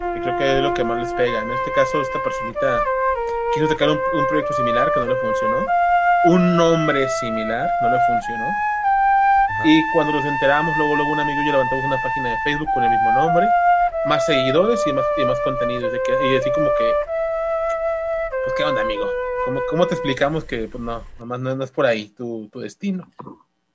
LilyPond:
\new Staff \with { instrumentName = "flute" } { \time 4/4 \tempo 4 = 95 f'2 c''2 | d''8 c''8 ais'4 c''4 d''4 | c''4 f''4 e''2 | f''4 gis''4 g''4 a''4~ |
a''1 | g''4 f''4 e''4 d''4~ | d''4 c''4 d''4 e''4~ | e''4 c''4 b'2 | }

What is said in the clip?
Que creo que es lo que más les pega. En este caso, esta personita quiso sacar un proyecto similar que no le funcionó un nombre similar, no le funcionó. Y cuando nos enteramos, luego, luego un amigo y yo levantamos una página de Facebook con el mismo nombre, más seguidores y más, y más contenido. Y, así como que, pues, ¿qué onda, amigo? ¿Cómo, cómo te explicamos que, pues, no, nomás no, es por ahí tu, tu, destino?